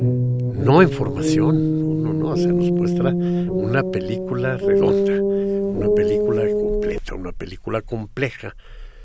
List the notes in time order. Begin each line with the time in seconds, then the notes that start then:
0.00 B2
0.59 C#3
1.16 D#3
2.32 F3
3.48 F#3
4.60 G3
5.79 G#3